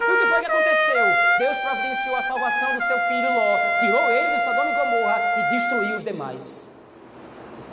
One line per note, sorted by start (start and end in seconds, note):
0.00 0.45 A#4
0.48 0.94 D#5
0.94 1.39 F5
1.39 2.32 G5
2.34 2.79 G#5
2.79 6.04 F5